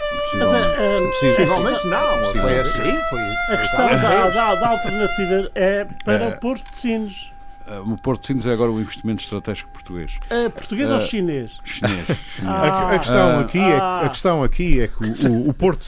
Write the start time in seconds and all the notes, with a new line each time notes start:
0.00 D5
0.78 C5
1.56 D5
2.35 E5
3.13 F5
3.90 E5
4.70 F5
5.45 G5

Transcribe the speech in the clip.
Possivelmente, Mas, uh, possivelmente não, foi assim. Foi, a questão da, da, da, alternativa é para é. o Porto de Sines. O Porto de Sines é agora um investimento estratégico português. Uh, português uh, ou chinês? Chinês. chinês. Ah, a, a, questão aqui é, a questão aqui é que o, o Porto de